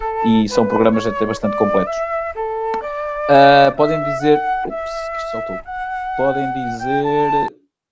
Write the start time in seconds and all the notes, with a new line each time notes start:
0.00 A4
0.49 B4
0.92 C#5
1.41 D5
1.86 E5
2.35 A4
2.81 D5
3.76 E5
4.19 F#5
4.69 E5
5.64 F#5
6.79 G5
7.02 A5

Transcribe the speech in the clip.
e são programas até bastante completos. Uh, podem dizer. Ups, que isto saltou. Podem dizer.